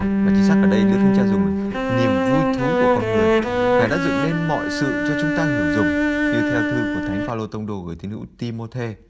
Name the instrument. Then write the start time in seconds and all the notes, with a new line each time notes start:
cello
0.00 G3
1.73 C4
2.58 B3
3.00 A3
3.43 B3
3.89 C#4
4.29 D4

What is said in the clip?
và chính xác ở đây Đức Thánh Cha dùng là niềm vui thú của con người. Ngài đã dựng nên mọi sự cho chúng ta hưởng dùng như theo thư của Thánh Phaolô Tông Đồ gửi tín hữu Timôthê.